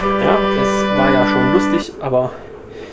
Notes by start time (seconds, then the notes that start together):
0.00 G3 G4 B4 D5
0.91 D4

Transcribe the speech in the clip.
Ja, es war ja schon lustig, aber